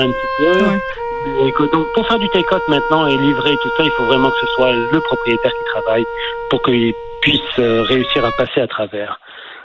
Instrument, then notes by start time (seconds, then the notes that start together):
oboe
0.00 C5
0.95 A#4
7.52 D#5
7.98 C#5